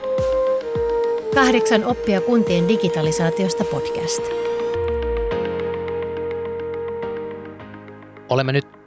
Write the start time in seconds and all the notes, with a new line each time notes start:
0.00 C5
0.62 A#4
1.22 A4
1.88 A#4